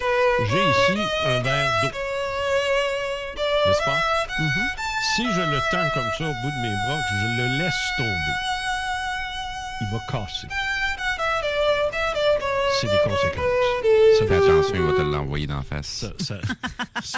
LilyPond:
\new Staff \with { instrumentName = "violin" } { \time 4/4 \tempo 4 = 126 b'4 cis''4 dis''4 e''4 | cis''2. d''4 | e''4 fis''4 a''4 e''4~ | e''4 fis''2.~ |
fis''1~ | fis''2 g''4 fis''8 e''8 | d''4 e''8 d''8 cis''4 d''8 cis''8 | b'4 a'4 g'4 fis'4 | }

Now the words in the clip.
j'ai ici un verre d'eau. N'est-ce pas? Si je le tends comme ça au bout de mes bras, que je le laisse tomber, il va casser. C'est des conséquences. Ça Fais attention, quoi? il va te l'envoyer d'en face. Ça- ça-